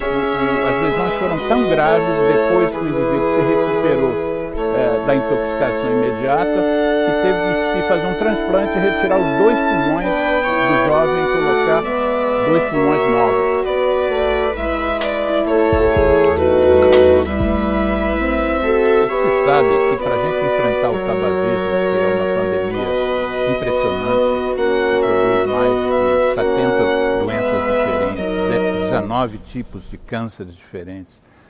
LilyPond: <<
  \new Staff \with { instrumentName = "violin" } { \time 4/4 \tempo 4 = 66 e''4. dis''8 cis''4 b'4~ | b'4 cis''2 fis''4~ | fis''4. g''8 a''4 g''4 | fis''4 e''2 d''4 |
e''8 d''8 cis''4 b'4 e''4~ | e''2 d''4 cis''4~ | cis''4 dis''2 fis''8 e''8 | dis''8 e''8 fis''4 e''4 dis''4 | }
  \new Staff \with { instrumentName = "viola" } { \time 4/4 cis''4 b'4 a'4 gis'4~ | gis'4 a'2.~ | a'2. b'8 cis''8 | d''2 cis''4 b'4~ |
b'4 a'8 gis'8 fis'4 b'4~ | b'8 a'8 cis''4 b'4 ais'4~ | ais'4 b'4 fis'2~ | fis'2 b'4 ais'4 | }
  \new Staff \with { instrumentName = "horn" } { \time 4/4 gis'4. fis'8 e'2~ | e'2. d'4~ | d'4 e'2 d'8 e'8 | fis'4 b4 fis'2 |
e'2 dis'4 e'4~ | e'8 fis'8 g'4 fis'2~ | fis'2 b4 cis'4 | b4 cis'4 b4 dis'4 | }
  \new Staff \with { instrumentName = "bassoon" } { \time 4/4 cis'4 gis4 a4 e4~ | e4 a2 d'4~ | d'2 cis'4 b4~ | b8 a8 gis4 ais4 b8 a8 |
gis4 a2 g4 | c'4 b8 ais8 b4 fis4~ | fis4 b,4 b4 ais4 | b4 ais4 gis4 fis4 | }
>>